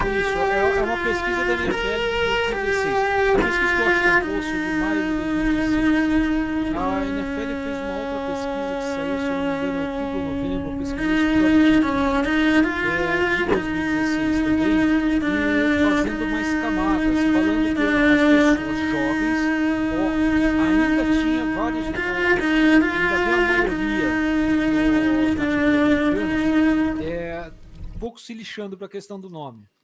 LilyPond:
\new Staff \with { instrumentName = "cello" } { \time 4/4 \tempo 4 = 71 g'4 f'4 ais'4 g'4 | f'4 dis'2. | cis'1~ | cis'4 dis'4 cis'8 dis'8 f'4 |
dis'2 d'4 dis'4~ | dis'4 d'4 dis'2~ | dis'2 f'8 dis'8 f'4 | dis'2 d'4 dis'4 | }